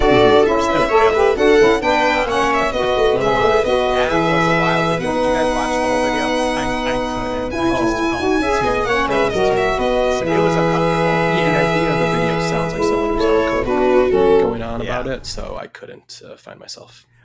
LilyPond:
<<
  \new Staff \with { instrumentName = "violin" } { \time 4/4 \tempo 4 = 132 d''4 e''2 fis''4 | g''4 fis''8 e''8 dis''4 e''4 | dis''4 e''2 fis''4~ | fis''1~ |
fis''8 gis''2. fis''8 | e''8 dis''8 e''8 dis''4 e''4.~ | e''1~ | e''4 cis''4 b'4 a'4 | }
  \new Staff \with { instrumentName = "viola" } { \time 4/4 a'4. b'8 cis''8 b'8 a'4 | b'4 cis''4 b'2~ | b'1~ | b'1~ |
b'2~ b'8 e''8 dis''8 cis''8 | b'8 ais'4 b'2~ b'8~ | b'1~ | b'4 a'4 fis'2 | }
  \new Staff \with { instrumentName = "saxophone" } { \time 4/4 fis'4 e'4 a'8 g'8 fis'8 e'8 | d'4 cis'4 fis'4 gis'4 | fis'4 gis'2 dis'4~ | dis'1~ |
dis'8 e'4. fis'8 gis'4 cis'8~ | cis'8 fis'2 gis'4.~ | gis'1 | e'2 d'4 cis'4 | }
  \new Staff \with { instrumentName = "tuba" } { \time 4/4 d'4 cis'4 a4 d'8 cis'8 | b4 ais4 b8 a8 gis8 a8 | b4 e2 b4~ | b1~ |
b8 e'4. dis'8 cis'8 b8 ais8 | gis8 fis4 b4 e4.~ | e1 | gis4 a4 b4 fis4 | }
>>